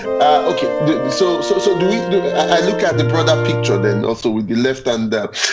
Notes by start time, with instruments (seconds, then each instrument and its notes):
0.00 tuba A3, horn C4, violin C5, clarinet D#5
0.59 tuba A#3, horn D4, clarinet D5
0.90 horn D#4
1.18 horn F4, violin A#4
1.74 tuba F3, clarinet C5
2.30 horn D#4, violin A4
2.87 tuba A#2, violin F4, clarinet A#4
2.94 horn D4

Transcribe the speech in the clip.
uh, okay. So, so, so do we? Do, I look at the broader picture then, also with the left and uh,